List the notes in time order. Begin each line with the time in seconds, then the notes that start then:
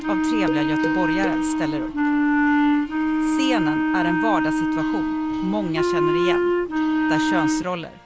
0.00 D#4
1.93 D4
2.87 D#4
5.73 F4
6.68 D#4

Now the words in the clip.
av trevliga göteborgare ställer upp. Scenen är en vardagssituation många känner igen, där könsroller